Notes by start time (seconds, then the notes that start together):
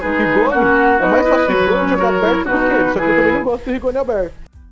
0.00 G#3 D#4 G#4 B4
0.50 A#3 C#4 F#4 F#5
0.98 B3 D#4 D#5
1.22 E4 B4
1.47 F#3 F#4 C#5
1.73 C#4
1.97 F#4 A#4
2.21 E4
2.44 B2 D#4 F#4 B4
2.94 E3 E4 G#4